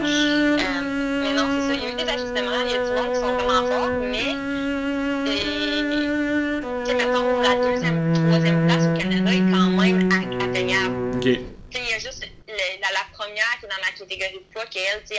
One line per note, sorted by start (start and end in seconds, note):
0.00 0.60 D4
0.62 1.78 C#4
1.78 4.18 B3
4.19 5.39 C#4
5.43 6.62 D4
6.62 7.82 B3
7.82 9.02 E3
9.02 10.22 F#3
10.22 11.42 B2